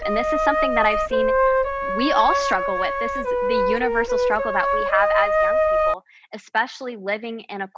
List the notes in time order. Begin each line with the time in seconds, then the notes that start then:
0.00 D#5
1.10 C5
1.63 C#5
3.24 B4
3.79 A#4
4.07 B4
4.36 C#5
4.89 D#5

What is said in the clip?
And this is something that I've seen we all struggle with. This is the universal struggle that we have as young people, especially living in a